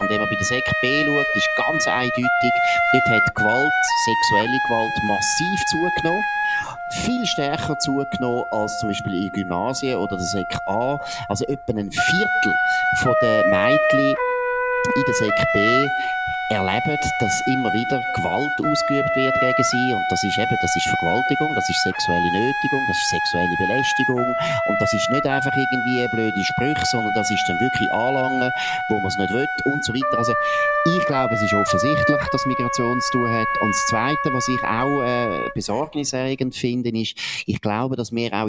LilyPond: \new Staff \with { instrumentName = "trumpet" } { \time 4/4 \tempo 4 = 54 dis''2 f''4 fis''8 ais''8 | gis''2 f''2~ | f''2~ f''8. fis''4 dis''16~ | dis''8. b'4 e''8 fis''4.~ fis''16~ |
fis''8. e''4 fis''2 gis''16~ | gis''4.~ gis''16 e''4 fis''4~ fis''16~ | fis''2. d''4 | e''8 d''8 cis''2. | }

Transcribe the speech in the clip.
Und wenn man bei der SEC B schaut, ist ganz eindeutig, dort hat Gewalt, sexuelle Gewalt massiv zugenommen. Viel stärker zugenommen als zum Beispiel in Gymnasien oder der SEC A. Also etwa ein Viertel den Mädchen in der SEC B erleben, dass immer wieder Gewalt ausgeübt wird gegen sie. Und das ist eben, das ist Vergewaltigung, das ist sexuelle Nötigung, das ist sexuelle Belästigung. Und das ist nicht einfach irgendwie blöde Sprüche, sondern das ist dann wirklich Anlangen, wo man es nicht will und so weiter. Also ich glaube, es ist offensichtlich, dass Migration zu tun hat. Und das Zweite, was ich auch äh, besorgniserregend finde, ist, ich glaube, dass wir auch